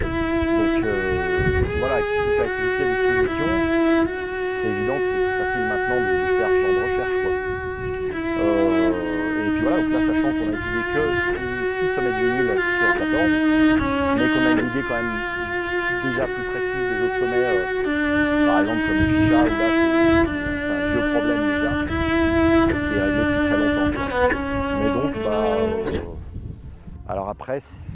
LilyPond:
\new Staff \with { instrumentName = "cello" } { \time 4/4 \tempo 4 = 74 e'4 fis'4 gis'4 fis'4 | e'4 fis'2.~ | fis'2 e'4 dis'4~ | dis'4 f'4 fis'4. f'8 |
dis'4 cis'8 dis'8 f'2 | fis'2 d'4 dis'4 | e'4 d'2 e'4 | d'4. cis'16 b16 cis'4 a4 | }